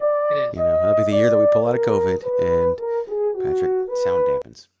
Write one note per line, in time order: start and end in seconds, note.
0.00 0.55 D5
0.56 1.12 D#5
1.12 1.64 D5
1.64 2.20 A#4
2.22 2.78 B4
2.78 3.06 A#4
3.07 3.34 G#4
3.34 3.87 F#4
3.87 4.42 B4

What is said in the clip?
It is. You know, that'll be the year that we pull out of COVID and Patrick sound dampens.